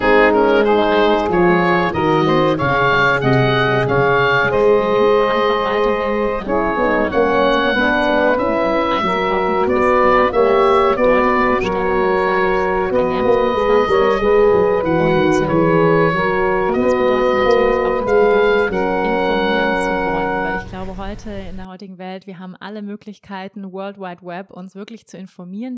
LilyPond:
<<
  \new Staff \with { instrumentName = "oboe" } { \time 4/4 \tempo 4 = 93 gis'8 ais'8 c''4 cis''4 dis''4 | f''4 fis''4 f''4 dis''4~ | dis''2 cis''4 fis''4~ | fis''4 e''2 d''4 |
e''4 d''4 cis''2 | dis''2. fis''4 | cis''2 dis''2 | f''4 fis''2. | }
  \new Staff \with { instrumentName = "saxophone" } { \time 4/4 dis'4 gis'2 ais'8 c''8 | cis''4 dis''4 cis''4 c''4~ | c''2 gis'4 cis''4 | b'2 ais'4 b'4 |
cis''4 b'4 ais'2 | b'4. cis''8 b'2~ | b'4 ais'4 b'2~ | b'4 ais'2. | }
  \new Staff \with { instrumentName = "horn" } { \time 4/4 c'8 cis'8 dis'4 f'4 fis'4 | gis'1~ | gis'2 e'8 dis'8 cis'4 | d'4 e'4 fis'2 |
g'4 fis'2.~ | fis'4 gis'8 ais'8 gis'4 fis'4 | gis'4 fis'2. | gis'4 cis'2. | }
  \new Staff \with { instrumentName = "tuba" } { \time 4/4 gis2 f4 dis4 | cis4 c4 cis4 gis4~ | gis2 cis'8 b8 ais4 | b4 cis'4 fis4 b4 |
ais4 b4 fis2 | b8 ais8 gis8 g8 gis8 fis8 e8 dis8 | e4 fis4 b4 ais4 | gis4 fis2. | }
>>